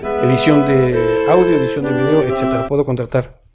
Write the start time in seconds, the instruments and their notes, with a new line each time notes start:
0.00 tuba G#3, clarinet B3 E5, violin B4
0.89 tuba A3, clarinet E4 C5, violin A4
1.79 tuba B3, clarinet D4 D5, violin G4
2.24 clarinet C4 E5, tuba C4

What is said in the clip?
edición de audio, edición de video, etcétera. Puedo contratar